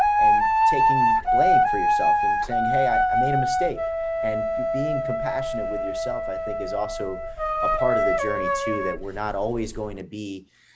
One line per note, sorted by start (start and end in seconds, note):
0.00 0.40 G#5
0.40 1.21 A5
1.25 1.64 F#5
1.64 2.45 G#5
2.48 3.70 F#5
3.70 7.37 E5
7.37 7.78 D#5
7.78 8.18 E5
8.18 8.99 C#5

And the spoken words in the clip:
and taking blame for yourself and saying hey i, I made a mistake. And b- being compassionate with yourself i think is also a part of the journey too that we're not always going to be